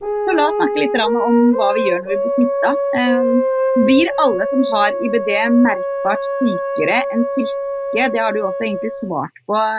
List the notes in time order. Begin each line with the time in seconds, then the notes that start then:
0.01 G#4
1.02 A#4
1.52 C5
2.05 C#5
3.05 C5
4.06 C#5